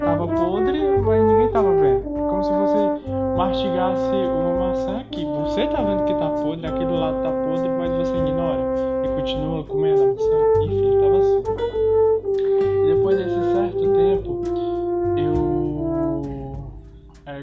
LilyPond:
\new Staff \with { instrumentName = "horn" } { \time 4/4 \tempo 4 = 118 d'8 e'8 fis'8 g'8 a'4 g'4 | d'2 c'2~ | c'2 d'2~ | d'4 c'2.~ |
c'2. g'4 | a'4 g'4. a'16 ais'16 a'4 | g'2 f'4 g'4 | f'2. e'4 | }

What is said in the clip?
tava podre, mas ninguém tava vendo. Como se você mastigasse uma maçã que você tá vendo que tá podre, aquele lado tá podre, mas você ignora e continua comendo a maçã. Enfim, tava assim. E depois desse certo tempo, eu. É,